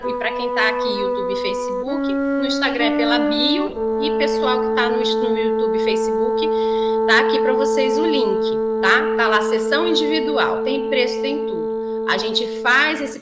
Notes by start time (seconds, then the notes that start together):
0.00 B3
1.85 C#4
2.77 D4
3.73 A3